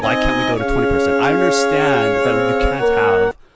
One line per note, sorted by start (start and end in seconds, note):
0.00 0.55 C4
0.00 0.57 D#4
0.00 0.55 D#5
0.00 0.55 G#5
0.55 2.22 C#4
0.55 2.77 G#4
0.55 3.30 C#5
0.55 2.76 F5
2.22 2.77 C4
2.76 3.31 A#3
2.76 3.31 A#4
2.76 3.31 F#5